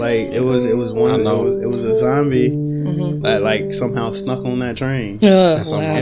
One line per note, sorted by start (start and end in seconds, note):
0.00 0.45 C#4
0.47 0.92 B3
0.93 1.39 A3
1.40 1.85 G3
1.85 2.31 A3
2.31 3.21 D3
3.21 4.58 G3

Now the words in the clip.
Like it was, it was one. It was, it was a zombie Mm-hmm. that like somehow snuck on that train, Ugh, That's on my wow.